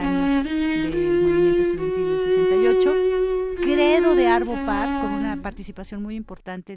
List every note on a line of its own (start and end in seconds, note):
0.00 0.45 C#4
0.45 0.90 D#4
0.92 1.77 F4
1.77 3.56 F#4
3.56 4.46 F4
4.51 5.41 C#4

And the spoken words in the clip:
años del movimiento estudiantil del 68. Credo de Arvo Part, con una participación muy importante